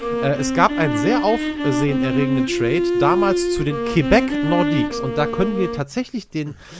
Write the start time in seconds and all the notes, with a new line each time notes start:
0.00 A#3
0.35 C4
0.68 D4
1.26 D#4
1.57 D4
1.87 C4
2.47 F4
3.69 A#3
3.99 C4
4.29 D4
4.90 A#3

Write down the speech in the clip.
Äh, es gab einen sehr aufsehenerregenden Trade damals zu den Quebec Nordiques. Und da können wir tatsächlich den,